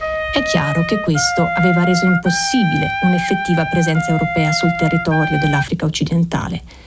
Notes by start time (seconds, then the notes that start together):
0.00 D#5
1.14 F5
2.24 G5
3.94 F5
5.09 G5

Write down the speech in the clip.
È chiaro che questo aveva reso impossibile un'effettiva presenza europea sul territorio dell'Africa occidentale,